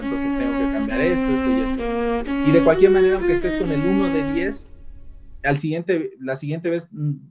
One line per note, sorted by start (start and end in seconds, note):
0.00 0.89 C#4
0.89 1.79 C4
1.79 2.24 A#3
2.26 2.71 C#4
2.73 3.18 F#4
3.20 3.41 F4
3.41 3.64 D#4
3.64 4.55 C#4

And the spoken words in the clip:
Entonces tengo que cambiar esto, esto y esto. Y de cualquier manera, aunque estés con el 1 de 10, al siguiente, la siguiente vez mm,